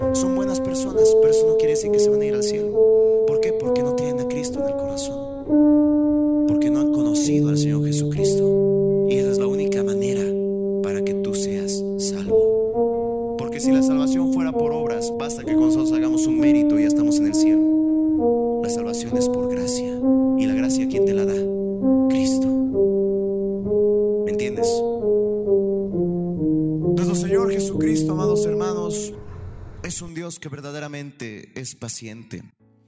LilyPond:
\new Staff \with { instrumentName = "tuba" } { \time 4/4 \tempo 4 = 66 c'4 a4 gis4 a4 | b4 cis'4 d'2 | d4 g2.~ | g4. a8 ais4 c'4 |
ais4 dis'4 d'4 dis'4 | ais4 b4 c'4 g4 | c'4 g4 gis4 ais8 gis8 | g8 f8 dis8 f8 g8 dis8 gis4 | }